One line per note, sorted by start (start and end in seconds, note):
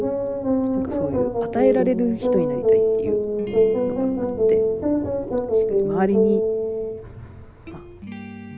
0.00 0.43 C#4
0.43 0.87 C4
0.90 1.12 C#4
1.13 1.33 B3
1.33 1.55 A#3
1.55 1.76 G#3
1.76 2.20 F#3
2.22 2.62 B3
2.62 3.05 A3
3.05 3.49 G#3
3.53 3.73 A3
3.73 3.95 B3
3.95 4.17 C4
4.17 4.37 B3
4.37 4.81 A3
4.82 5.04 D4
5.04 5.26 C#4
5.30 5.49 B3
5.49 5.69 A3
5.69 6.12 G3
6.12 7.00 A3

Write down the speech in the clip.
なんかそういう与えられる人になりたいっていうのがあってしっかり周りに、ま